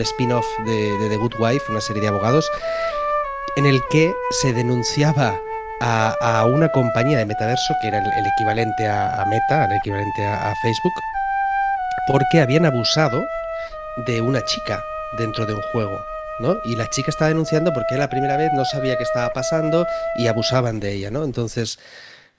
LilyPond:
\new Staff \with { instrumentName = "flute" } { \time 4/4 \tempo 4 = 93 a'4 b'4 cis''4 d''4 | e''8 d''8 cis''4 b'4 a'4~ | a'4~ a'16 d''4 e''4 fis''8.~ | fis''16 g''4 fis''4 g''4 a''8.~ |
a''4~ a''16 g''4 fis''4 e''8.~ | e''4~ e''16 dis''2~ dis''8.~ | dis''2. e''4 | fis''4 dis''4 e''2 | }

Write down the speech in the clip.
spin-off de, de The Good Wife, una serie de abogados, en el que se denunciaba a, a una compañía de metaverso, que era el, equivalente a, Meta, el equivalente a, Facebook, porque habían abusado de una chica dentro de un juego. ¿no? Y la chica estaba denunciando porque la primera vez no sabía qué estaba pasando y abusaban de ella, ¿no? Entonces,